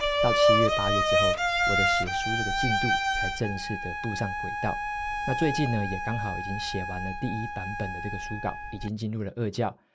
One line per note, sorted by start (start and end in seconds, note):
0.00 0.68 D5
0.68 1.36 D#5
1.37 2.05 F5
2.06 3.42 G5
3.42 8.87 G#5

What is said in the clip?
到七月、八月之后，我的写书这个进度才正式的步上轨道。那最近呢，也刚好已经写完了第一版本的这个书稿，已经进入了二校，